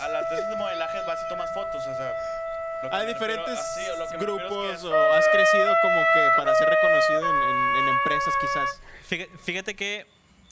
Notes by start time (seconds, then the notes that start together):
0.00 E5
4.90 D#5
5.65 E5
6.45 D#5
7.21 C#5